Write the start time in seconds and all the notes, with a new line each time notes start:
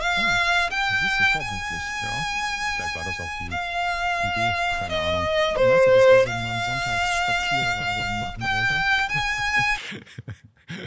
0.00 F5
0.70 G5
1.39 G#5
3.50 F5
4.89 D#5
5.56 C5
6.25 F5
8.40 G5
9.09 G#5